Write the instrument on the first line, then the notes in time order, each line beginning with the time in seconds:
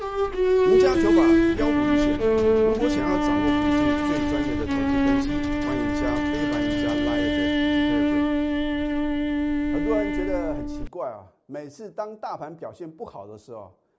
viola
0.00 G4
0.33 F#4
0.93 E4
1.58 D4
2.19 A3
2.81 D4
4.66 C#4
5.27 D4